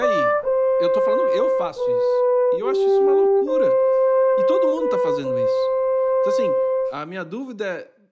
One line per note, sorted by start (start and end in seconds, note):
0.00 0.43 D5
0.43 1.74 C5
1.76 2.61 B4
2.61 3.46 G4
3.46 4.76 C5
4.76 5.20 B4
5.23 6.96 C5